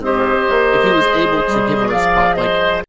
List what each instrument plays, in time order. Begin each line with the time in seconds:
0.00 bassoon C4, clarinet G4, oboe C5, flute D#5
0.49 bassoon A#3
0.95 bassoon G#3, clarinet G#4
1.47 bassoon G3
1.88 bassoon F3, oboe D5, flute F5
2.33 oboe C5, flute D#5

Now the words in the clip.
in America. If he was able to give her a spot like,